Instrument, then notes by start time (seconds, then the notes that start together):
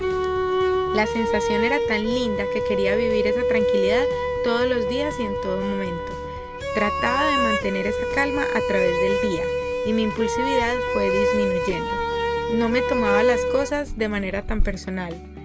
violin
0.00 F#4
1.02 A#4
2.03 B4
6.61 C#5
7.62 B4
10.17 A#4
10.68 B4
11.71 A#4
12.70 B4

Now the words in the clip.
La sensación era tan linda que quería vivir esa tranquilidad todos los días y en todo momento. Trataba de mantener esa calma a través del día y mi impulsividad fue disminuyendo. No me tomaba las cosas de manera tan personal.